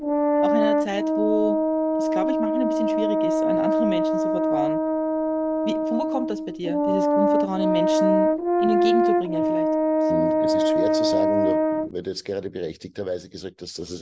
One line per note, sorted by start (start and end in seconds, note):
0.00 0.87 D4
0.87 6.61 D#4
6.64 7.50 D4
7.50 8.37 D#4
8.37 9.23 F4
9.23 11.88 D#4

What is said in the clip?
Auch in einer Zeit, wo es, glaube ich, manchmal ein bisschen schwierig ist, an andere Menschen zu vertrauen. Wie, von wo kommt das bei dir, dieses Grundvertrauen in Menschen ihnen entgegenzubringen vielleicht? Hm, es ist schwer zu sagen, weil du jetzt gerade berechtigterweise gesagt hast, dass es